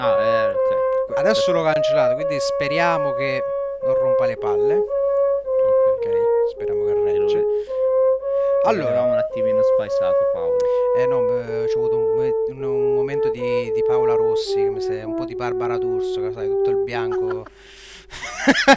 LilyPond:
\new Staff \with { instrumentName = "horn" } { \time 4/4 \tempo 4 = 110 cis''4 c''4 cis''4 dis''4 | cis''2. c''4 | gis'4 cis''4 c''4 ais'4 | gis'2 c''4 cis''4 |
dis''4 c''4 cis''4 b'4~ | b'4 a'2 gis'4 | a'8 b'8 a'4. g'8 fis'8 e'8 | fis'2 g'4 fis'4 | }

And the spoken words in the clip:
Ah, eh, ok. Adesso l'ho cancellato, quindi speriamo che non rompa le palle. ok. Ok, speriamo che regge. Allora, Eravamo un attimino spaesato, Paolo. eh no, eh, c'ho avuto un, un- un momento di, di Paola Rossi, che mi sei un po' di Barbara D'Urso, che sai, tutto il bianco.